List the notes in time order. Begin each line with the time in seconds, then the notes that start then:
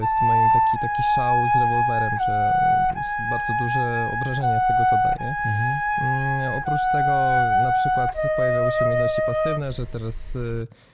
0.00 A5
0.74 G#5
2.18 F#5
2.94 G#5
4.40 F#5
5.17 G#5
6.63 F#5
8.14 D#5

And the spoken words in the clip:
jest moim taki, taki szał z rewolwerem, że bardzo duże obrażenia z tego zadaje. Mhm. Mm, oprócz tego na przykład pojawiały się umiejętności pasywne, że teraz y,